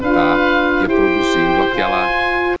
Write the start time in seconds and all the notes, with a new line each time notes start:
0.00 D4 F4 B4 F5
0.85 E4 G4 C5 G5
1.72 F4 G#5